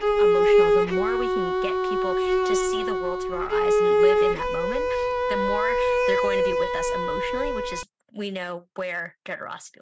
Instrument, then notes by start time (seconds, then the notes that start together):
violin
0.00 G#4
0.90 F#4
3.49 G#4
4.37 B4